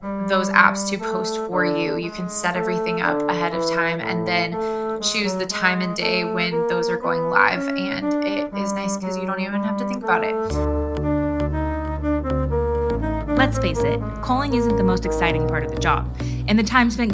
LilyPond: \new Staff \with { instrumentName = "bassoon" } { \time 4/4 \tempo 4 = 120 g2 a4 d4 | gis4 a4 d4 e4 | a,4 a4 gis8 fis8 gis4 | a4 ais4 b4 cis'4 |
d'4 g4 fis4 g4 | a4 d4 d'4 dis'4 | d'8 c'8 ais4 dis'8 d'8 c'8 ais8 | gis4 ais4 dis2 | }